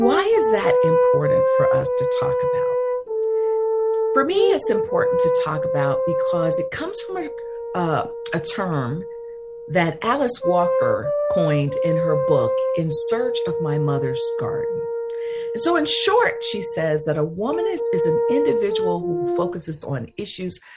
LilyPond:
\new Staff \with { instrumentName = "horn" } { \time 4/4 \tempo 4 = 98 g'8 a'8 b'4 c''4 b'4~ | b'4 a'2 g'8 a'8 | b'4 c''2 ais'4~ | ais'1~ |
ais'4 c''4 d''4 c''4~ | c''4 ais'2.~ | ais'1~ | ais'8 a'8 ais'4. a'8 f'4 | }